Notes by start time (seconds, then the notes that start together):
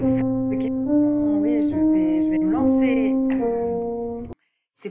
0.00 C4
0.86 D4
1.71 D#4
2.58 C4
3.39 A#3